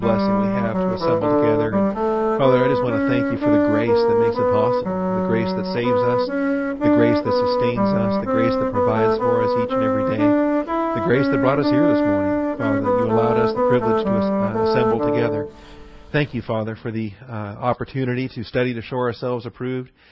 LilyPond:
\new Staff \with { instrumentName = "bassoon" } { \time 4/4 \tempo 4 = 124 g4. fis8 e8 d4 g8 | a4 b4 cis'4 d'4 | ais4 b4 fis2 | b4 cis'4 d'4 b4 |
g4 c'4 b8 a8 b4 | c'4 d'4 e'4 cis'4 | d'2 cis'8 b8 a4 | b8 a8 g4 a4 d4 | }